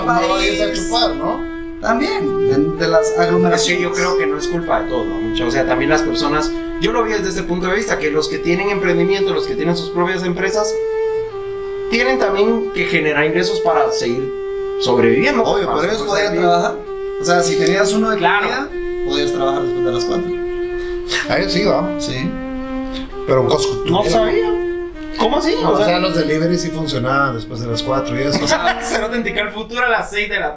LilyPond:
\new Staff \with { instrumentName = "viola" } { \time 4/4 \tempo 4 = 65 e'2 g'4 a'4 | g'8. f'16 e'2.~ | e'16 g'2. a'8.~ | a'16 g'2 a'4 g'8.~ |
g'4~ g'16 gis'4 g'4.~ g'16~ | g'16 f'2~ f'8. d'4 | c'4 g'4 f'4 dis'4~ | dis'2 d'4 ais4 | }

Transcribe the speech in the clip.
del no país. irse a chupar, ¿no? También, de, de las Es aglomeraciones. que yo creo que no es culpa de todo, mucho. O sea, también las personas, yo lo vi desde este punto de vista, que los que tienen emprendimiento, los que tienen sus propias empresas, tienen también que generar ingresos para seguir sobreviviendo. Obvio, pero ellos podían trabajar. O sea, si tenías uno de Claro. comida, podías trabajar después de las 4. Ahí sí, va. Sí. Pero un Costco. No sabía. ¿Cómo así? O sea, los deliveries sí funcionaban después de las cuatro y eso. O sea, se va a autenticar el futuro a las 6 de la